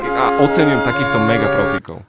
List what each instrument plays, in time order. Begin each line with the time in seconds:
0.00 cello C#4, trombone F4, violin G#4, oboe F5
0.47 trombone D#4
0.89 cello C#3, trombone F4, violin C#5
1.34 trombone G4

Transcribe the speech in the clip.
a ocenujem takýchto mega profikov.